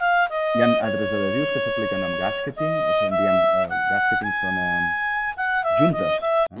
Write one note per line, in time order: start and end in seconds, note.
0.00 0.28 F5
0.29 0.82 D#5
0.82 2.50 C#5
2.56 3.10 D#5
3.10 3.66 E5
3.69 4.22 F#5
4.22 5.34 G#5
5.37 5.63 F#5
5.63 5.91 E5
5.92 6.20 D#5
6.20 6.47 E5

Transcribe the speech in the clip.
Hi ha altres adhesius que s'apliquen amb gasketing, o sigui, diem eh, gasketing són eh, juntes. Eh?